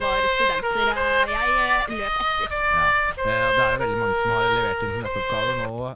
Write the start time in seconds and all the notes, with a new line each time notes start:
0.00 C5
0.62 A#4
0.95 C5
1.26 D5
1.88 D#5
2.50 D5
3.17 C5
3.79 A#4
5.04 C5